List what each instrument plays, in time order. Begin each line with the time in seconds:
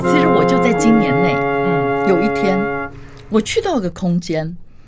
0.00 tuba F3, trombone C4, horn G#4, trumpet F5
0.74 tuba D#3, trombone C#4
1.06 tuba C#3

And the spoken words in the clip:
其实我就在今年内，嗯，有一天我去到一个空间，